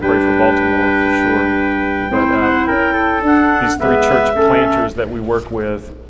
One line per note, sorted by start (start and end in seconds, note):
0.00 2.10 G3
0.00 2.10 D4
0.00 2.11 B4
0.00 2.39 G5
2.10 2.66 C4
2.10 3.22 E4
2.10 2.67 C5
2.39 2.65 F#5
2.65 3.21 C#4
2.65 2.93 A#4
2.65 3.21 G5
2.93 3.77 A4
3.21 3.77 D4
3.21 3.76 D4
3.21 3.78 F#5
3.76 4.34 G#3
3.76 4.32 B3
3.76 4.36 B4
3.76 4.90 E5
4.33 4.90 A3
4.33 4.89 C#4
4.33 4.92 A4